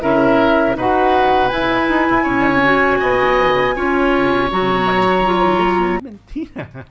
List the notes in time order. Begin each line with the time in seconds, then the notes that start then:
0.00 C#4 E4 A#4 E5
0.75 D#4 F#4 B4 F#5
1.48 E4 G#5
1.88 D#4
2.09 E4
2.23 C#4 C#5
2.63 F#4
3.00 B3 D#5
3.75 C#4 F4 C#5
4.50 F#3 F#4 A#5
5.24 F4